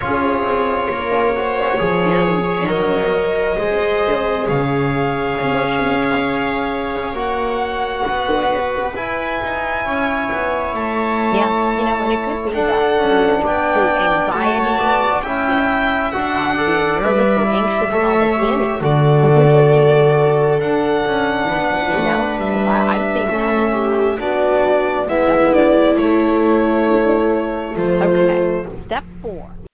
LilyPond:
<<
  \new Staff \with { instrumentName = "violin" } { \time 4/4 \tempo 4 = 67 cis''2. dis''4~ | dis''4 f''2. | fis''2 gis''2 | a''2 fis''4 g''4 |
a''4 g''4 fis''4 e''4~ | e''4 d''2 fis''4~ | fis''4 e''2 d''4 | e''8 d''8 cis''2 c''4 | }
  \new Staff \with { instrumentName = "viola" } { \time 4/4 gis'4 ais'8 c''8 cis''2 | c''4 cis''2.~ | cis''4 b'2 cis''4~ | cis''2 a'4 d''4 |
cis''8 d''8 e''4. d''4. | cis''4 a'2. | b'2 a'8 g'8 fis'4 | e'2. f'4 | }
  \new Staff \with { instrumentName = "trombone" } { \time 4/4 f'4. fis'8 gis'4 ais'4 | gis'1 | fis'2 e'2~ | e'2 d'2 |
fis'4 e'4 fis'8 a'8 b'8 e'8 | a'8 g'8 fis'2 d'4~ | d'2 cis'4 d'4 | b4 a2. | }
  \new Staff \with { instrumentName = "double bass" } { \time 4/4 cis'8 c'8 ais4 f4 fis4 | gis4 cis4 cis'2 | ais4 b4 e'8 dis'8 cis'8 b8 | a2 d'8 cis'8 b4 |
a8 b8 cis'4 d'4 g4 | a4 d2 d'8 cis'8 | b8 a8 g4 a4 b4 | gis4 a2 f4 | }
>>